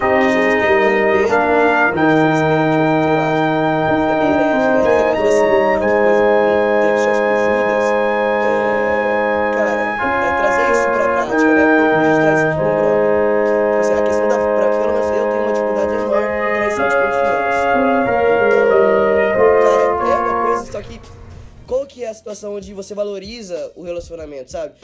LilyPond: <<
  \new Staff \with { instrumentName = "trumpet" } { \time 4/4 \tempo 4 = 93 dis''2 f''4 g''4~ | g''2.~ g''8 gis''8 | ais''4 gis''2.~ | gis''1~ |
gis''4. g''2 gis''8~ | gis''1~ | gis''4 dis''4 f''2~ | f''4 dis''2 cis''4 | }
  \new Staff \with { instrumentName = "horn" } { \time 4/4 g'8 gis'8 ais'2.~ | ais'2. c''4 | cis''4 c''2.~ | c''2.~ c''8 cis''8~ |
cis''4. ais'2 c''8~ | c''1~ | c''2 cis''2~ | cis''2 c''4 ais'4 | }
  \new Staff \with { instrumentName = "trombone" } { \time 4/4 dis'2 d'4 dis'4~ | dis'1~ | dis'1~ | dis'2.~ dis'8 f'8~ |
f'4. dis'2~ dis'8~ | dis'1~ | dis'4 gis'2. | ais'2 f'2 | }
  \new Staff \with { instrumentName = "tuba" } { \time 4/4 c'4 g4 ais4 dis4~ | dis2 dis'8 d'8 c'8 ais8 | gis8 g8 gis2.~ | gis2.~ gis8 cis'8~ |
cis'8 ais4 dis'4 dis4 gis8~ | gis1~ | gis2 cis'4. c'8 | ais8 gis8 g4 a4 ais4 | }
>>